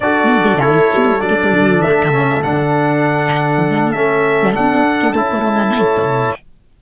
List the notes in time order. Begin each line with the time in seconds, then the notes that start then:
0.00 D4 F#4 A4 D5
0.60 A3 E4 C#5
0.93 G3
1.20 F#3 D4 D5
1.52 D3
1.81 A3 E5
2.13 C#4
2.42 D3 D4 F#5
3.91 A3 C#4 E5
4.53 D4 F#5
5.12 C#4 E4 A5
5.76 A3 C#5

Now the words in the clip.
三寺一之助という若者もさすがに槍のつけどころがないと見え